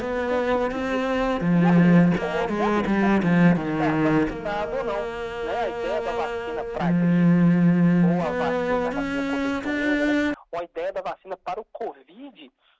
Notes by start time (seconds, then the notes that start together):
0.00 B3
0.70 C4
1.40 F3
2.17 A#3
2.48 G#3
2.86 G3
3.22 F3
3.56 D#3
4.29 A#3
6.80 F3
8.20 B3
8.91 C#4
9.63 D4